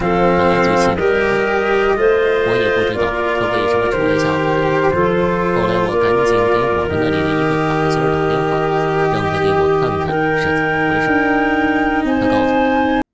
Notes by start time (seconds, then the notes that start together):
0.00 F3 C4 A4 F5
0.95 G3 G4 A#4 D#5
1.96 A3 F4 C5
2.93 A#3 A#4 D5
3.91 D#3 G4 C5
4.92 F3 F4 A4
5.87 A#3 A#4 D5
6.88 D#3 G4 D#5
9.09 G4
10.06 D#4 A#4 G5
11.06 D4
12.03 C4 C5 G#5